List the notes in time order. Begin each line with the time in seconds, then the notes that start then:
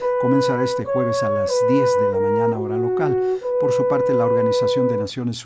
0.00 B4
0.85 C#5
1.48 B4
2.12 A#4
2.55 F#4
3.41 B4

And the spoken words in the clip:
comenzará este jueves a las 10 de la mañana hora local. Por su parte, la Organización de Naciones